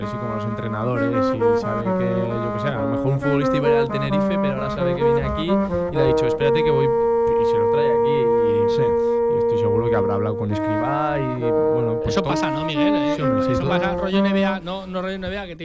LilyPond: \new Staff \with { instrumentName = "bassoon" } { \time 4/4 \tempo 4 = 132 gis2 cis'8 c'8 ais8 gis8 | fis4 gis4 cis4 cis'8 c'8 | ais8 gis8 g4 gis8 f8 ais8 gis8 | g8 f8 dis4 ais2~ |
ais1~ | ais2. dis'4~ | dis'4 dis2 dis'4 | d'4 c'4 f4 g4 | }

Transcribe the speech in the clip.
es, y como los entrenadores. Y sabe que, yo que sé, a lo mejor un futbolista iba a ir al Tenerife, pero ahora sabe que viene aquí y le ha dicho, espérate que voy. Y se lo trae aquí. Y, Sí. y estoy seguro que habrá hablado con Y, bueno, pues. eso todo- pasa, ¿no, Miguel? Eh, Sí, hombre, sí, eso todo- pasa rollo NBA, no, no rollo NBA que te